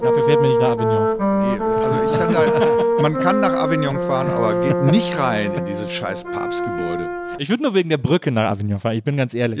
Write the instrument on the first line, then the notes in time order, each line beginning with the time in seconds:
bassoon
0.00 A#3
0.76 A3
1.18 G3
1.58 A3
2.33 A#3
3.12 C4
3.92 F3
6.23 F4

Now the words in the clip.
Dafür fährt man nicht nach Avignon. Nee, also ich kann da, man kann nach Avignon fahren, aber geht nicht rein in dieses scheiß Papstgebäude. Ich würde nur wegen der Brücke nach Avignon fahren, ich bin ganz ehrlich.